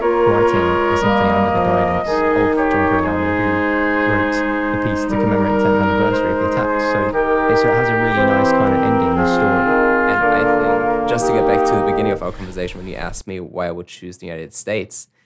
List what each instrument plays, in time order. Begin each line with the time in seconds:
0.00 bassoon A#3, clarinet F4, oboe A#4, flute C#5
0.51 bassoon G#3
1.00 bassoon G3, clarinet A#3, flute D#5
1.53 bassoon F3
2.04 bassoon D#3, clarinet D#4, oboe G#4
2.56 oboe G4, flute C#5
3.02 bassoon G#3, oboe G#4, flute C5
5.08 bassoon G3, oboe A#4, flute A#4
6.10 bassoon G#3, flute C5
6.62 oboe G#4
7.12 bassoon D#3, oboe G4, flute A#4
8.15 bassoon E3, clarinet C4, flute C5
8.66 flute A#4
9.15 bassoon F3, oboe F4, flute G#4
9.64 bassoon D#3
10.17 bassoon D3, clarinet A#3, flute A#4
11.17 bassoon D#3, oboe D#4, flute G4